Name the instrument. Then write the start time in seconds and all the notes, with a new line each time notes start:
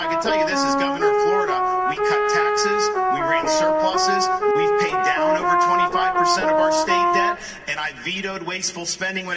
trombone
0.00 E4
0.27 D#4
0.50 C#4
0.99 G#4
1.47 F#4
1.96 G#4
2.94 F#4
3.19 E4
3.44 D#4
3.92 F#4
4.40 G#4
4.91 F#4
5.16 D#4
5.41 F4
5.91 F#4
6.14 F4
6.41 D#4
6.88 F4